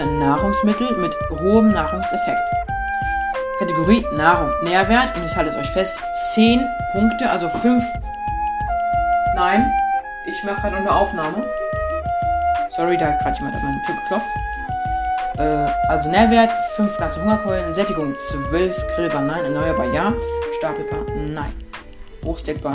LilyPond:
\new Staff \with { instrumentName = "flute" } { \time 4/4 \tempo 4 = 90 ais'8 c''8 d''4 dis''4 f''4 | g''4 c''4 d''4 e''4~ | e''4 f''2. | gis''4 f''4 g''4 gis''4~ |
gis''4 dis''4 f''4 fis''4 | gis''2 fis''4 f''4 | fis''8 f''8 dis''2 cis''4 | dis''4 c''4 ais'4 gis'4 | }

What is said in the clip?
ein Nahrungsmittel mit hohem Nahrungseffekt. Kategorie Nahrung, Nährwert und jetzt haltet euch fest, 10 Punkte, also 5. Nein, ich mache gerade eine Aufnahme. Sorry, da hat gerade jemand an meine Tür geklopft. Äh, also Nährwert, 5 ganze Hungerkeulen, Sättigung 12, grillbar nein, erneuerbar ja, stapelbar nein. Hochsteckbar